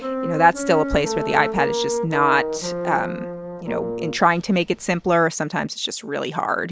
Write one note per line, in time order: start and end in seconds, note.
0.00 0.52 C4
0.53 1.03 C#4
1.03 1.54 A3
1.54 2.06 A#3
2.09 2.60 D#3
2.60 3.64 F3
3.65 4.16 A#2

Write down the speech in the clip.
you know, that's still a place where the iPad is just not, um, you know, in trying to make it simpler, sometimes it's just really hard.